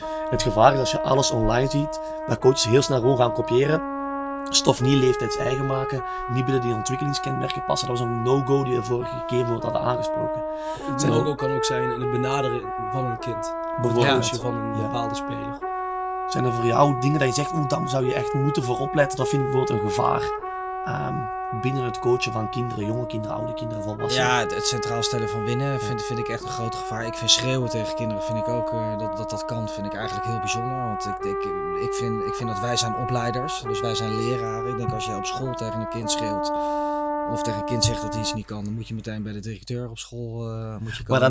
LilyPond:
\new Staff \with { instrumentName = "trombone" } { \time 4/4 \tempo 4 = 50 dis'2 e'8 dis'8 cis'4 | gis'4 fis'2~ fis'8 e'8 | dis'4 cis'8 a'8 gis'8 fis'8 e'4 | cis'4 fis'2 gis'8 fis'8 |
gis'4 fis'2 dis'4 | gis'2 fis'8 e'8 dis'4~ | dis'4 fis'4 g'4 fis'4 | g'4 fis'8 e'8 d'2 | }